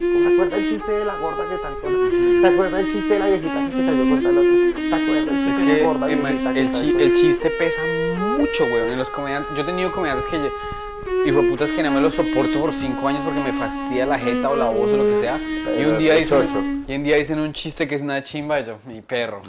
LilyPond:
\new Staff \with { instrumentName = "viola" } { \time 4/4 \tempo 4 = 114 f'4 dis'8 gis'2 fis'8 | f'4 dis'4. cis'8 c'4 | f'4 dis'4 cis'4 c'4~ | c'4 f'4 ais'4. gis'8 |
ais'4 gis'2.~ | gis'4 fis'8 f'8 dis'8 cis'8 dis'4 | cis'2. b8 ais8 | gis4 dis'2 cis'4 | }